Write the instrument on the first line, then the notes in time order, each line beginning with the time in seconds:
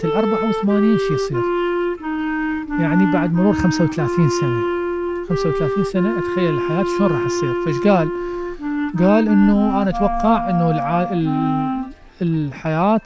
clarinet
0.00 A4
0.66 G4
1.30 F4
1.99 D#4
2.66 D4
3.31 D#4
3.95 F4
5.27 G4
5.93 F4
8.58 D4
8.92 D#4
9.25 D4
9.53 C4
9.90 A#3
11.21 C4